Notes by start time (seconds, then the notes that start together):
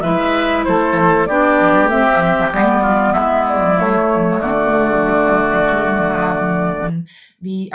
0.00 G#3 E4 B4 E5
0.64 A3 A4 C5
1.26 B3 D4 G4 D5
1.89 C4 E5
2.52 G3 B3 D5
2.82 F4
3.12 G#3 E4 E5
3.48 D5
3.74 A3 C#5
4.40 D3 F#4 D5